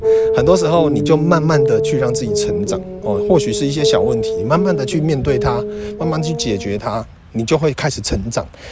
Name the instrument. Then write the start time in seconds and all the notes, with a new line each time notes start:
tuba
0.01 A3
0.75 D3
1.50 A3
2.24 G#3
2.66 F#3
3.02 G#3
3.77 A3
4.52 G#3
4.89 F#3
5.25 G#3
5.98 A#3